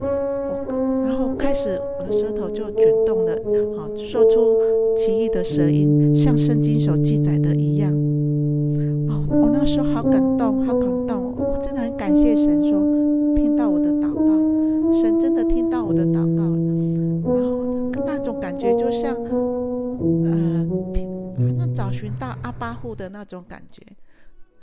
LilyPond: \new Staff \with { instrumentName = "tuba" } { \time 4/4 \tempo 4 = 87 cis'4 c'4 cis'4 gis4 | a4 gis4 a2 | d1~ | d4. d'4 c'4 b8~ |
b8 cis'4 d'2~ d'8~ | d'8 dis'4 e'4. e4~ | e4 b4 cis'4 ais4 | b4 e4 fis4 b,4 | }